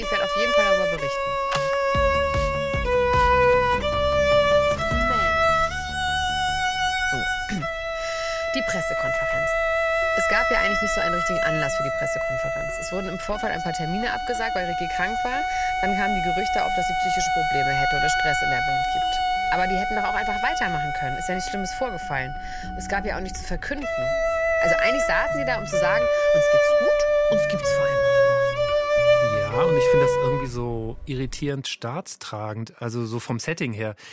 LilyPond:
\new Staff \with { instrumentName = "violin" } { \time 4/4 \tempo 4 = 63 d''4 cis''2 b'4 | d''4 e''4 fis''2 | e''1~ | e''2 fis''2~ |
fis''1~ | fis''1~ | fis''4 e''2 d''4~ | d''4 cis''4 d''4 b'4 | }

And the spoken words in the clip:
Ich werde auf jeden Fall darüber berichten. So, die Pressekonferenz. Es gab ja eigentlich nicht so einen richtigen Anlass für die Pressekonferenz. Es wurden im Vorfeld ein paar Termine abgesagt, weil Ricky krank war. Dann kamen die Gerüchte auf, dass sie psychische Probleme hätte oder Stress in der Band gibt. Aber die hätten doch auch einfach weitermachen können. Ist ja nichts Schlimmes vorgefallen. Und es gab ja auch nichts zu verkünden. Also eigentlich saßen die da, um zu sagen, uns geht's gut, uns gibt's vor allem auch noch. Ja, und ich finde das irgendwie so irritierend staatstragend, also so vom Setting her.